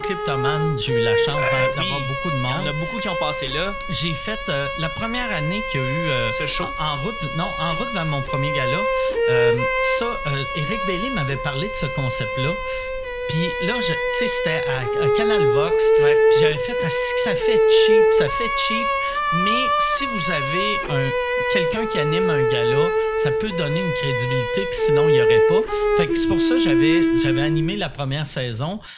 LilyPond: \new Staff \with { instrumentName = "viola" } { \time 4/4 \tempo 4 = 69 gis'4 ais'8 c''8 cis''4 c''4 | cis''2 c''4. cis''8~ | cis''4. c''4 ais'8 c''8 cis''8~ | cis''4 c''2 b'4~ |
b'4 gis'4 a'4 b'4 | a'4 cis''4 d''4 cis''4 | b'4 a'2 b'4~ | b'8 a'4 gis'8 e'2 | }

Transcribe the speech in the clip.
Cliptoman, j'ai eu la chance Euh, d'avoir oui. beaucoup de Il y en monde. a beaucoup qui ont passé là. J'ai fait euh, la première année qu'il y a eu euh, Ce show. en, en route, non, en route vers mon premier gala. Euh, ça, euh, Eric Bailey m'avait parlé de ce concept-là. Puis là, je- tu sais, c'était à, à Canal Vox. Ouais. Puis j'avais fait, Asti que ça fait cheap, ça fait cheap. Mais si vous avez un quelqu'un qui anime un gala, ça peut donner une crédibilité que sinon il y aurait pas. Fait que c'est pour ça que j'avais j'avais animé la première saison